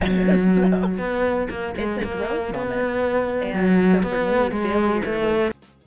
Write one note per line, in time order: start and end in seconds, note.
0.00 0.98 F#3
0.98 1.48 B3
1.50 1.75 A#3
1.76 2.01 G#3
2.04 2.54 A#3
2.54 3.53 B3
3.53 4.02 F#3
4.02 4.51 B3
4.51 5.01 G#3
5.05 5.52 A3